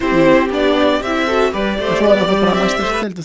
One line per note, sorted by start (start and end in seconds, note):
0.00 0.49 C4
0.00 0.49 E4
0.00 1.26 G4
0.00 0.48 C5
0.49 1.00 B3
0.49 1.01 D4
0.49 1.02 D5
1.01 1.52 C4
1.01 1.29 E4
1.01 1.53 E5
1.26 1.52 F#4
1.26 1.51 A4
1.52 1.78 G3
1.52 3.03 G4
1.52 1.77 B4
1.52 2.54 D5
1.78 2.03 A3
1.78 2.03 C5
2.03 2.28 B3
2.03 2.79 D5
2.28 2.53 G3
2.53 2.78 C4
2.53 3.03 E5
2.79 3.03 A3
2.79 2.92 C5
2.92 3.03 B4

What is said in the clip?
mm. En svo er það bara næsta stildi,